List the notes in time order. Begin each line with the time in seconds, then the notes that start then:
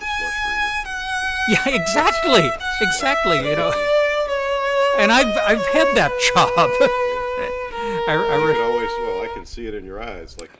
0.00 G#5
0.84 F#5
1.71 E5
2.59 F#5
3.00 E5
3.43 D5
4.28 C#5
5.16 D#5
5.56 C#5
6.03 B4
7.71 A#4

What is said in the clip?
a slush reader, for instance. yeah, exactly, It's exactly. like- You know, and I've I've had that job. Yeah. I, I you re- could always well, I can see it in your eyes, like